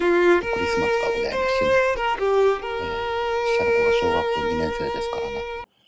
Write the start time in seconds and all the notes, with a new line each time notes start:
0.00 F4
0.41 A#4
1.31 C5
1.95 A#4
2.18 G4
2.62 A#4